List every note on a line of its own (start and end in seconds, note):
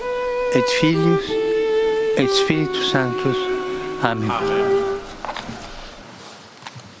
0.00 0.92 B4
0.92 1.24 G4
1.28 2.20 A4
2.20 2.51 G4
2.52 4.37 F#4
4.37 5.00 G4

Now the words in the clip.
et Filius, et Spiritus Sanctus. Amen. Amen.